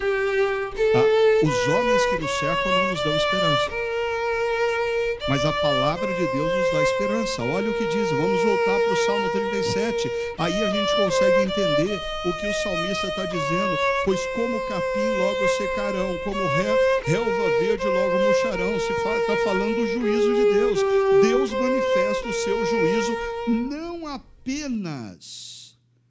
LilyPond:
\new Staff \with { instrumentName = "violin" } { \time 4/4 \tempo 4 = 81 g'4 a'4 b'4 cis''4 | d''4 ais'2 d''4 | c''2 ais'2~ | ais'2 dis''8 d''8 c''8 d''8 |
dis''2 cis''4 c''4~ | c''2 cis''8 c''8 ais'4 | c''4 ais'2 gis'4 | g'4 c''4 ais'2 | }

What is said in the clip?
Ah, os homens que nos cercam não nos dão esperança. Mas a palavra de Deus nos dá esperança. Olha o que diz, vamos voltar para o Salmo 37. Aí a gente consegue entender o que o salmista está dizendo. Pois como capim logo secarão, como relva verde logo murcharão. Está falando do juízo de Deus. Deus manifesta o seu juízo não apenas